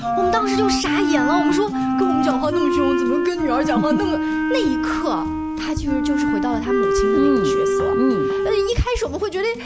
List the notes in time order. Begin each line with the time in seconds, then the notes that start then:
0.00 A#3
0.40 C4
0.82 D4
1.67 C4
2.48 F4
3.33 D#4
5.82 D4
6.65 G4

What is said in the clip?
我们当时就傻眼了，我们说跟我们讲话那么凶，怎么跟女儿讲话那么？那一刻。他就是就是回到了他母亲的那个角色。嗯，呃，一开始我们会觉得